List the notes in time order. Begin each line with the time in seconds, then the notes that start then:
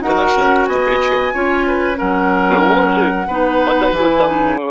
0.00 D#4 F#4 A#4 F#5
0.36 C#4
0.65 B3 D#5 G#5
1.33 C#4 F4 C#5
1.67 B4
1.95 F#3 C#4 A#4 F#5
3.27 B3 D#4 B4
3.91 E3 E4 G#5
4.26 D#4